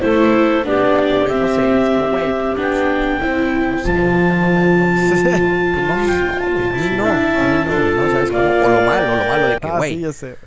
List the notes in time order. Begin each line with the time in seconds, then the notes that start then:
0.00 A3 E4 A4 C5
0.63 B3 D4 G4 D5
1.28 C4 E5
2.56 B3 D4 G5
3.19 C4 E4 C5
3.83 F3 F4 A5
5.76 F4
6.07 G5
6.38 A5
6.73 E4
7.02 D4 E4 E5
7.33 C#4
7.65 D4 F4 A4
7.97 C4
8.30 A#3 D5 F5
8.95 A#4 G5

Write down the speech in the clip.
eh, eh, la pobreza, no sé, es como güey, pues, madre, no sé, ahorita no me no, no, no, pues no no, güey, a mí no, a mí no, güey. no, ¿sabes cómo? O lo malo, lo malo de que ah, güey, sí,